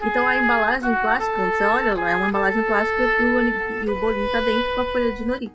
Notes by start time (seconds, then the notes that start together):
0.00 G#4
0.81 F#4
1.18 A4
1.96 G#4
2.32 A4
3.87 B4